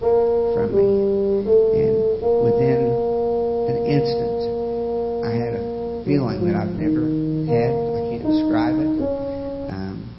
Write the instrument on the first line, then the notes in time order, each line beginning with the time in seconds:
tuba
0.01 A#3
0.71 G3
1.45 A3
2.21 A#3
6.05 F#3
6.39 F3
6.77 D#3
7.47 A#3
8.24 D#4
8.99 C#4